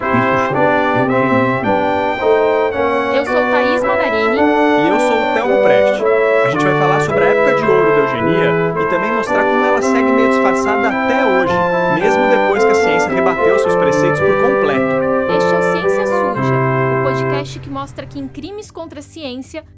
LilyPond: <<
  \new Staff \with { instrumentName = "trumpet" } { \time 4/4 \tempo 4 = 110 c''4 d''4 e''4 g''4~ | g''4 fis''4 d''4 e''4 | fis''4 g''4 fis''4 e''4 | d''4 e''4 c''4 b'4 |
c''4 d''4 e''4. f''8 | g''4 a''4 g''4 f''4 | e''4 d''2 e''8 d''8~ | d''2 c''2 | }
  \new Staff \with { instrumentName = "horn" } { \time 4/4 g'1 | c''4 cis''4 b'4. a'8~ | a'4 b'8 cis''8 d''4 cis''4 | a'4 b'4 a'4 gis'4 |
a'4 g'2. | c''2 b'4 a'4 | g'8 c''4. b'4 c''4~ | c''4 b'4 g'2 | }
  \new Staff \with { instrumentName = "trombone" } { \time 4/4 e'4 d'4 c'4 d'4 | dis'4 cis'4 fis'4 e'4 | d'2 b4 e'4 | fis'4 e'2.~ |
e'4 d'4 c'2 | e'4 f'8 e'8 d'4 c'8 d'8 | e'8 f'16 g'16 a'4 g'2 | a'4 g'8 f'8 e'2 | }
  \new Staff \with { instrumentName = "tuba" } { \time 4/4 c'4 b4 c'4 b4 | a4 ais4 b4 cis'4 | d'4 b4 g4 a4 | d4 gis4 a4 e4 |
a4 b4 c'2~ | c'4 f4 g4 a8 b8 | c'8 a8 f8 d8 g4 c'4 | f4 g4 c2 | }
>>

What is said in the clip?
Isso chama eugenia. Eu sou Thaís Manarini. E eu sou o Telro Preste. A gente vai falar sobre a época de ouro da eugenia e também mostrar como ela segue meio disfarçada até hoje, mesmo depois que a ciência rebateu seus preceitos por completo. Este é o Ciência Suja, o podcast que mostra que em crimes contra a ciência,